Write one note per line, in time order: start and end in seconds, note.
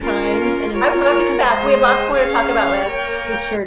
0.00 1.41 A#3
0.00 0.70 C#4
0.00 0.73 F4
0.00 0.72 A#4
0.72 1.43 F4
0.72 1.43 A#4
0.72 1.40 C#5
1.40 2.13 G#3
1.40 2.86 G#4
1.40 2.14 C5
1.40 2.12 D#5
2.14 2.82 C#4
2.14 3.57 C#5
2.14 2.85 F5
2.82 3.54 A#3
2.82 3.57 A#4
2.82 3.57 G5